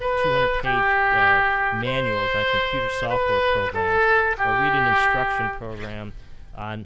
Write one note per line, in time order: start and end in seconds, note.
0.00 0.62 B4
0.63 1.85 G4
1.85 3.09 C5
3.09 3.72 B4
3.74 4.36 A4
4.37 5.62 G4